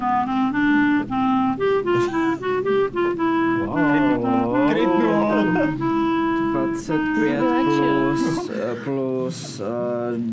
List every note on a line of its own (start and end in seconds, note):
0.00 0.25 B3
0.25 0.51 C4
0.51 1.04 D4
1.08 1.57 C4
1.57 1.83 G4
1.83 2.09 F4
2.10 2.36 E4
2.39 2.62 F#4
2.62 2.89 G4
2.93 3.15 F4
3.15 3.67 E4
3.72 4.19 D4
4.19 4.45 C4
4.50 4.74 D4
4.74 5.25 E4
5.25 5.77 D#4
5.77 6.82 E4
6.87 7.35 D#4
7.35 8.41 E4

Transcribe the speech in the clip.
Wow. Krytnu! 25 vylečil. plus, eh, plus uh,